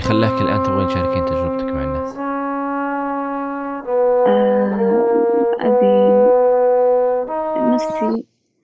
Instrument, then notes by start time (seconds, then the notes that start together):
trombone
0.00 C4
2.14 C#4
3.84 B3
4.76 A#3
5.58 B3
7.27 D#4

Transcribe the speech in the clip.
خلاك الآن تبغين تشاركين تجربتك مع الناس؟ آه، أبي نفسي